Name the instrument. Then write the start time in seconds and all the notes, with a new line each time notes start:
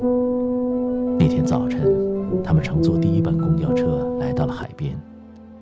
tuba
0.00 B3
1.82 G3
2.30 F#3
2.75 E3
3.66 B3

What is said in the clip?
那天早晨，他们乘坐第一班公交车来到了海边。